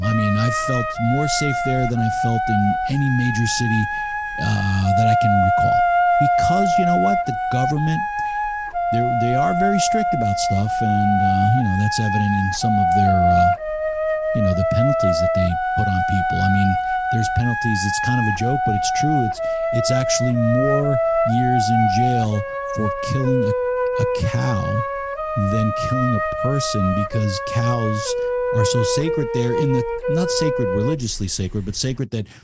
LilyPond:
\new Staff \with { instrumentName = "flute" } { \time 4/4 \tempo 4 = 62 dis''4 f''4 fis''4 gis''4~ | gis''4 f''2~ f''8 fis''8 | gis''4 f''2 fis''4 | gis''4 fis''8 f''8 dis''4 e''4 |
fis''2 gis''4 fis''4 | e''4 dis''8 e''8 fis''4 cis''4 | b'4 cis''4 dis''2 | cis''4 b'4 ais'4 b'4 | }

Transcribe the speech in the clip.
I mean, I felt more safe there than I felt in any major city uh, that I can recall. Because you know what? The government, they they are very strict about stuff, and uh, you know that's evident in some of their uh, you know the penalties that they put on people. I mean there's penalties. It's kind of a joke but it's true. It's it's actually more years in jail for killing a, a cow than killing a person because cows are so sacred there in the not sacred religiously sacred but sacred that